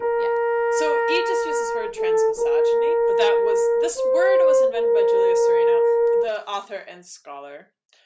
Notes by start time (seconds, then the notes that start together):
0.00 A#4
1.96 A4
2.37 A#4
3.95 C5
4.73 A#4